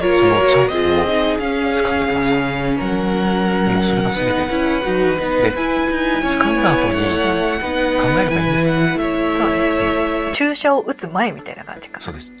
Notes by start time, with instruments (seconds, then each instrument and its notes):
0.00 cello A#3, viola F4, violin A#4 C#5
0.36 viola F#4
0.68 cello C4, viola F4, violin G#4 D#5
1.06 viola D#4
1.38 cello C#4, viola C#4, violin F5
2.09 cello C#3
2.77 cello F#3, violin A#4 F#5
4.14 cello B3, viola D#4, violin B4
4.49 cello C#4, viola E4
4.82 cello D#4, viola F#4
5.17 cello B3, viola D#4
5.55 cello E4, viola E4, violin G#5
5.90 cello D#4
6.22 cello C#4, violin C#5
6.55 cello B3
6.91 cello A3, violin F#5
7.60 cello B3, viola D#4, violin B4
8.28 cello E3, viola E4, violin G#5
8.66 violin F#5
8.95 cello A3, violin C#5 E5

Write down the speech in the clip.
そのチャンスを掴んでください。もうそれが全てです。うん。掴んだ後にうん。考えればいいんです。そうね、うん注射を打つ前みたいな感じかそうです。